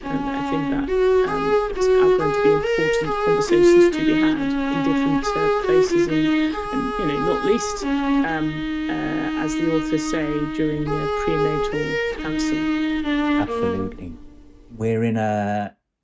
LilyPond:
\new Staff \with { instrumentName = "viola" } { \time 4/4 \tempo 4 = 138 cis'2 fis'4 gis'4 | fis'4 gis'4 ais'4 gis'4 | f'4 dis'4 cis'2 | gis'4 fis'8 f'8 dis'4 gis'4~ |
gis'2 cis'4 dis'4~ | dis'1~ | dis'4 gis'2 ais'4 | dis'2 d'4 ais4 | }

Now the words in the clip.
And I think that um, are going to be important conversations to be had in different uh, places in, and you know, not least um, uh, as the authors say during uh, prenatal counsel. Absolutely, we're in a